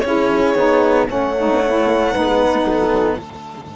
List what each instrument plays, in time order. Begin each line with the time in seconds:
0.00 cello C#4, saxophone E4, horn G#4, violin C#5
0.54 cello B3, saxophone D#4
1.07 cello A3, saxophone C#4, horn C#5, violin F#5
1.37 saxophone D#4
1.65 saxophone E4
2.12 cello B3, saxophone D#4, horn B4
2.64 horn A4